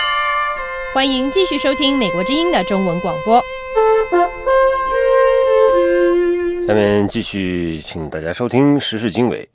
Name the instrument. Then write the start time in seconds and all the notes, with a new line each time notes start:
viola
0.00 D5
0.57 C5
4.91 A#4
5.46 A4
5.72 F4